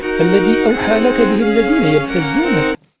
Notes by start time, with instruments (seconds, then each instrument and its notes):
0.00 cello D#4, viola F#4, violin A#4 F#5
0.70 cello C4, viola D#4, violin G#4
1.39 cello C#4, viola C#4, violin F5
2.07 cello A#3, violin A#4 F#5
2.42 cello C4, viola D#4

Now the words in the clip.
الذي أوحى لك به الذين يبتزونك.